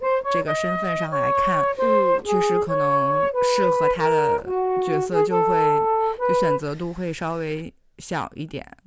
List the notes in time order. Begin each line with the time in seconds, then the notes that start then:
0.00 C5
0.21 C#5
0.45 D#5
1.09 C#5
1.76 C5
2.23 G#4
2.65 C#5
3.32 B4
3.97 A#4
4.43 F#4
5.09 G#4
5.27 A4
6.17 B4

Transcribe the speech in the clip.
这个身份上来看，嗯，确实可能适合她的角色就会就选择度会稍微小一点。